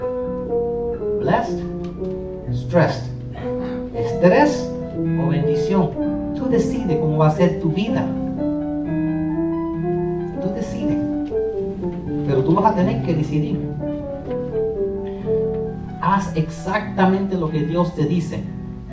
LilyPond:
\new Staff \with { instrumentName = "tuba" } { \time 4/4 \tempo 4 = 122 b4 ais4 gis8 fis8 f4 | fis4 b,2 b4 | ais4 b4 e4 a4 | d'4 c'4 ais4 g4 |
c'4 d'4 dis'4 e'4 | f'4 cis'4 d'4 a8 g8 | f8 d8 g4 c4 d4 | d'8 cis'8 b8 a8 g4 a4 | }